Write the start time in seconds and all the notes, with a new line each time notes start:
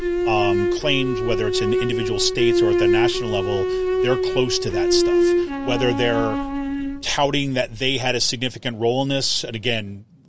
0.00 F4
0.81 F#4
2.37 F4
3.12 F#4
4.71 F4
5.46 C#4